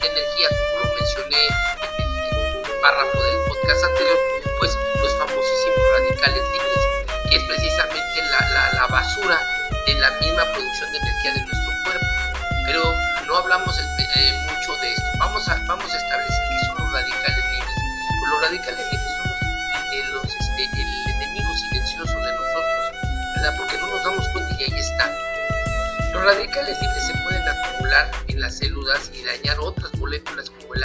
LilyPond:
\new Staff \with { instrumentName = "violin" } { \time 4/4 \tempo 4 = 68 d''4. f''8 dis''4 cis''4 | c''4 cis''4 c''4 cis''4 | dis''4 f''4 fis''4 dis''4 | gis''4 fis''4 f''4 fis''4~ |
fis''2 f''4 fis''4 | a''4 fis''2 gis''4~ | gis''4 e''4 fis''2 | e''2 fis''2 | }